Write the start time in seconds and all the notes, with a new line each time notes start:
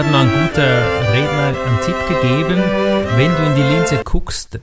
0.00 C#4 E4 E5 A5
0.25 G5
0.51 D4 A4 D5 F5
0.80 C4
1.02 B3 G4 G5
1.25 F5
1.52 C4 C5 E5
2.52 G3 B4 D5
3.04 C4 C5 E5
3.31 B3
3.52 A3 A4 F5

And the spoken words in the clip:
hat mal ein guter Redner einen Tipp gegeben, wenn du in die Linse guckst,